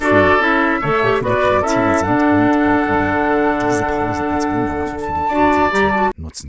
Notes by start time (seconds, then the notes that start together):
0.00 D4 F#4 A4 D5
0.39 C#4 E4 E5
0.80 A3 A4 C#5
1.03 G4
1.21 B3 F#4 B4 D5
1.61 C#4 E4 A4 E5
2.02 D4 F#5
2.86 D3
5.00 A5
5.28 D4 F#4 D5
5.71 G3 G4 A#5
5.91 F#4 A5